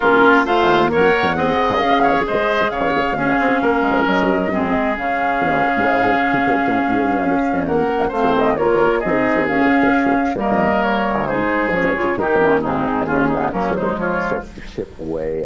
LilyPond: <<
  \new Staff \with { instrumentName = "flute" } { \time 4/4 \tempo 4 = 133 ais'4 f''4 fis''2 | f''4 dis''4 f''2~ | f''4 dis''2 f''4~ | f''1~ |
f''4 fis''4 f''8 dis''8 cis''4 | dis''4 f''2 dis''4 | cis''4 c''4 cis''4 ais'4 | gis'2 ais'8 c''8 cis''4 | }
  \new Staff \with { instrumentName = "oboe" } { \time 4/4 f'4 c''4 cis''4 dis''4~ | dis''8 cis''8 c''4 cis''4 gis'4 | ais'2 gis'2~ | gis'1~ |
gis'4 ais'4 c''4 ais'4 | gis'2. ais'4~ | ais'4 gis'2 g'4 | dis'4 f'8 dis'8 cis'8 dis'8 f'4 | }
  \new Staff \with { instrumentName = "clarinet" } { \time 4/4 cis'4 f'4 ais'4 gis'4~ | gis'2. cis'4~ | cis'2 c'4 cis'4~ | cis'1~ |
cis'2 c'4 f'4 | dis'4 cis'2 ais4~ | ais4 dis'4 cis'8 f'8 dis'8 cis'8 | c'4 cis'8 b8 ais8 gis4. | }
  \new Staff \with { instrumentName = "bassoon" } { \time 4/4 ais4 a4 ais4 c'4 | cis'4 gis4 cis4 cis'8 c'8 | ais8 gis8 fis4 gis4 cis4~ | cis1 |
cis'4 ais4 a4 ais4 | c'4 cis'2 g4~ | g4 gis4 f8 cis8 dis4 | gis,4 cis4 fis4 f4 | }
>>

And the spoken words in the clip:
beliefs. Um, we can help advocates to target their messaging, right? So if we know, you know, well, people don't really understand X or Y about pigs or, or fish or chicken. Um, let's educate them on that, and then that sort of starts to chip away